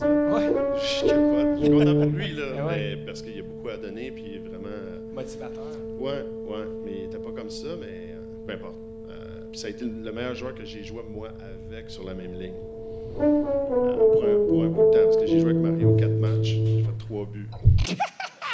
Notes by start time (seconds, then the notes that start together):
0.00 D4
0.53 C#4
1.07 D4
1.59 D3
2.10 A3
13.18 D4
13.43 C#4
13.69 B3
13.96 A3
14.20 G#3
14.46 E3
14.76 A3
15.27 E3
15.80 A2